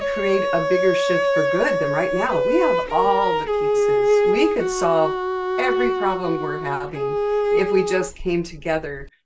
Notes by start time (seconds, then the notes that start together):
0.00 C#5
2.29 B4
2.89 A#4
3.46 G#4
4.58 F#4
6.93 G#4